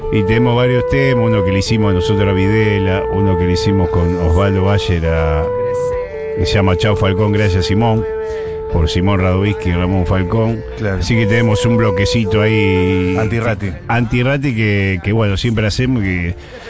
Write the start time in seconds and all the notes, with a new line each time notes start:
0.00 A4
0.56 B4
1.66 A4
5.02 B4
6.10 A4
11.12 B4
12.22 A4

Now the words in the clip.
Y tenemos varios temas, uno que le hicimos nosotros a Videla, uno que le hicimos con Osvaldo Bayer a, que se llama Chao Falcón, gracias Simón, por Simón Radovisky y Ramón Falcón. Claro. Así que tenemos un bloquecito ahí. Antirrati. Antirrati que, que bueno, siempre hacemos y que,